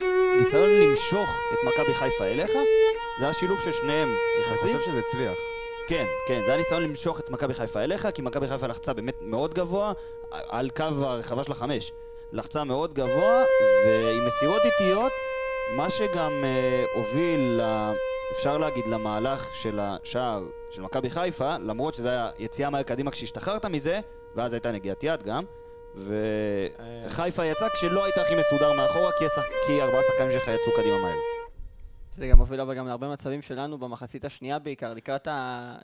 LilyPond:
\new Staff \with { instrumentName = "violin" } { \time 4/4 \tempo 4 = 61 fis'8 gis'8 ais'4. a'8 ais'4~ | ais'2 c''4 ais'4~ | ais'1~ | ais'4~ ais'16 c''4 d''4 c''8.~ |
c''1~ | c''16 ais'2.~ ais'8.~ | ais'1 | d''2 c''4 ais'4 | }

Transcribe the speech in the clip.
ניסיון למשוך את מכבי חיפה אליך. זה היה שילוב של שניהם אני יחסית. חושב שזה הצליח. כן, כן, זה היה ניסיון למשוך את מכבי חיפה אליך, כי מכבי חיפה לחצה באמת מאוד גבוה, על קו הרחבה של החמש. לחצה מאוד גבוה, ועם מסירות איטיות, מה שגם אה, הוביל, אפשר להגיד, למהלך של השער של מכבי חיפה, למרות שזה היה יציאה מהר קדימה כשהשתחררת מזה, ואז הייתה נגיעת יד גם. וחיפה יצא כשלא היית הכי מסודר מאחורה, כי, השח... כי ארבעה שחקנים שלך יצאו קדימה מהר. זה גם הוביל אבל גם להרבה מצבים שלנו במחצית השנייה בעיקר, לקראת, ה...